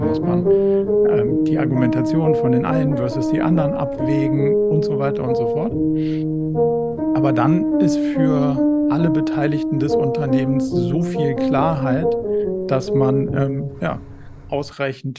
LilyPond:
\new Staff \with { instrumentName = "tuba" } { \time 4/4 \tempo 4 = 140 dis8 f8 g4 gis4 dis4 | dis'4~ dis'16 ais4 c'8 cis'8 dis'8.~ | dis'16 cis'4 dis'4 gis4.~ gis16~ | gis16 ais4 dis2 ais8.~ |
ais16 dis'4.~ dis'16 d'4 c'4 | d'4 dis'2 ais4 | c'4 f4 ais8 c'8 cis'8 c'8 | ais8 gis8 fis4 gis4 cis4 | }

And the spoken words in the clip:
muss man ähm, die Argumentation von den einen versus die anderen abwägen und so weiter und so fort. Aber dann ist für alle Beteiligten des Unternehmens so viel Klarheit, dass man ähm, ja, ausreichend